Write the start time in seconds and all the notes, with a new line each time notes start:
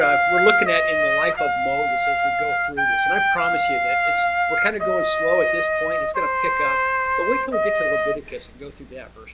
0.00 F5
0.65 D#5
1.36 F5
2.76 G5
3.37 F5
4.79 D#5
6.14 C5
7.51 D#5